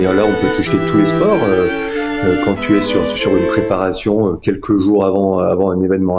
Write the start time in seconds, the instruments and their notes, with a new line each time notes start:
0.00 cello B3, viola D#4, violin A4 F#5
0.64 cello E3, viola E4, violin G4 E5
1.28 cello C#4, violin A4 G5
1.92 cello D4, viola D4, violin F5
2.55 cello G#3, viola B3, violin B4 E5
2.88 violin D5
3.17 cello A3, viola E4, violin A4 C5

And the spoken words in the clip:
Et là, on peut toucher tous les sports. Euh, euh, quand tu es sur sur une préparation euh, quelques jours avant avant un événement